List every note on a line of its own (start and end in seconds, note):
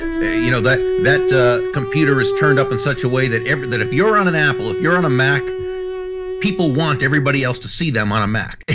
0.00 0.56 E4
0.56 1.73 F#4
1.73 2.91 G4
2.91 7.62 F#4